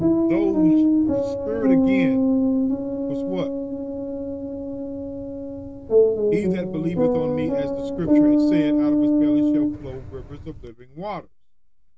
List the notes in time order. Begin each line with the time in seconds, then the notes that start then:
0.00 E4
0.53 D#4
1.08 C#4
1.61 C4
2.68 C#4
5.90 A3
6.16 G#3
6.41 F#3
6.96 B3
7.47 C#4
8.06 D4